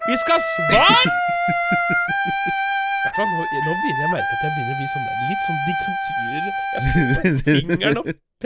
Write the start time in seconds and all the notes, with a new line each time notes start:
0.00 E5
1.04 F5
2.07 G5
3.12 A5
4.17 G5